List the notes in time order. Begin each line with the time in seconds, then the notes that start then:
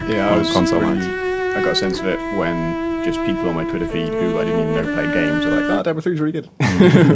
0.00 E4
0.95 F#4
1.97 E4
3.89 A3
4.83 D4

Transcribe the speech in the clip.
Yeah, I was console mags. really, I got a sense of it when just people on my Twitter feed who I didn't even know played games were like, "Oh, Diablo 3 is really good."